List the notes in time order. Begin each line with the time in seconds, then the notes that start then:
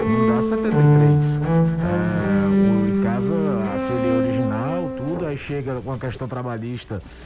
0.00 A3
0.72 D3
1.44 E3
1.81 F3
2.20 G3
3.67 C4